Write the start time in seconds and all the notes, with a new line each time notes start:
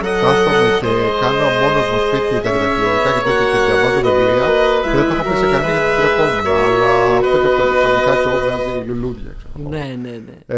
0.00 F#3 A4 D#5 F#5
0.82 G#3 G#4 C5 D#5
2.43 C#4 C#5 E5
2.83 B3
3.22 A#3 F#4 F#5
4.01 B3 B4 D#5
4.45 A#3
4.83 G#3 E4 E5
5.22 F#3 F#4 A#4
5.62 G#3 G#4 B4
6.43 A#3 F#4 C#5
7.21 B3 B4 D#5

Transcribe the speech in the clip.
κάθομαι και κάνω μόνος μου σπίτι ταχυδακτηλουργικά και τέτοια και διαβάζω βιβλία και δεν το έχω πει σε κανένα γιατί την τρεπόμουν αλλά αυτό και αυτό και ξαφνικά ξέρω εγώ βγάζει λουλούδια ξέρω εγώ. Ναι, ναι, ναι.